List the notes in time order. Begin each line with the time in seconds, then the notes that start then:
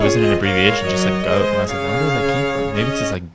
0.00 C#4 F4 G#4 C#5
0.21 C4 D#5
0.40 A#3 A#4 C#5 F5
0.63 G#3
0.81 F#3 D#5
1.25 G#3 G#4 C5
1.67 C#3 C#5 F5
2.73 C#4 D#5